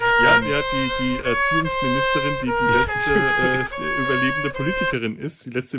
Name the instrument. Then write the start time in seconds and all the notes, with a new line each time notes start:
oboe
0.00 A#4
0.41 C5
1.23 C#5
1.63 C5
2.46 A#4
2.87 G#4
3.71 C#5
4.53 C5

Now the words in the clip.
Ja, ähm, ja, die, die Erziehungsministerin, die die, letzte äh, überlebende Politikerin ist, die letzte